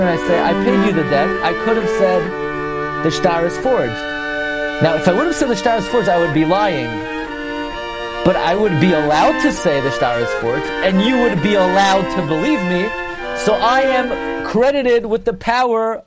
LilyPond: <<
  \new Staff \with { instrumentName = "oboe" } { \time 4/4 \tempo 4 = 132 b'4. cis''8 d''2 | cis''4 d''2. | fis''1 | ais''2 g''4. gis''8 |
ais''2. g''4 | a''4 ais''4 f''4 g''4 | a''4 ais''2 a''4~ | a''4 g''2. | }
  \new Staff \with { instrumentName = "violin" } { \time 4/4 fis'4 g'4 a'2~ | a'1 | d''1~ | d''2 ais'2~ |
ais'4 d''2 ais'4 | c''4 d''4. c''8 ais'4 | c''4 ais'4 c''2~ | c''4 d''4 c''4 ais'4 | }
  \new Staff \with { instrumentName = "cello" } { \time 4/4 d'4. e'8 fis'4 e'8 fis'8 | g'8 a'16 g'16 fis'2. | a'1 | ais'4 f'4 dis'2 |
f'2. dis'4~ | dis'4 f'4 ais'8 gis'8 g'8 f'8 | dis'4 f'4 c'4 f'4~ | f'2 dis'8 d'8 e'4 | }
  \new Staff \with { instrumentName = "cello" } { \time 4/4 b8 a8 g4 fis8 g8 a4~ | a4 d2. | d'1~ | d'4 ais4 dis'2 |
d'4 ais2 dis'8 d'8 | c'4 ais2 dis'8 d'8 | c'4 d'4 e'4 f'4~ | f'4 b4 c'4 cis'4 | }
>>